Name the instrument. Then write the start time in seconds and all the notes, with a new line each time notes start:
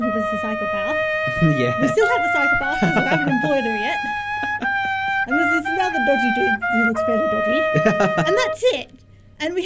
trumpet
0.00 D#5
2.00 F5
2.61 F#5
3.28 G#5
4.62 G5
5.29 F5
5.63 G5
5.79 G#5
5.93 G5
6.61 F5
6.95 D#5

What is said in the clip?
who was the psychopath. yeah. We still have the psychopath because we haven't employed her yet. And there's this other dodgy dude who looks fairly dodgy. and that's it. And we